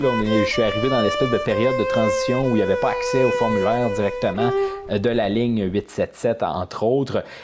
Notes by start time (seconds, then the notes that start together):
0.00 B4
0.26 C5
0.51 D5
1.48 C5
2.43 B4
4.36 G4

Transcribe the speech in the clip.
Là, je suis arrivé dans l'espèce de période de transition où il n'y avait pas accès au formulaire directement euh, de la ligne 877, entre autres.